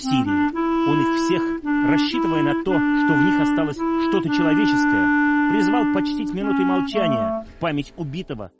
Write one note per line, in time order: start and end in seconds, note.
0.00 0.24 C4
0.24 0.50 D4
0.52 1.59 E4
1.62 2.09 D4
2.09 2.63 E4
2.67 3.73 D4
3.75 4.24 E4
4.24 6.37 D4
6.37 6.90 C#4
6.90 7.43 A3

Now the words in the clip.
Сирии. Он их всех, рассчитывая на то, что в них осталось что-то человеческое, призвал почтить минутой молчания память убитого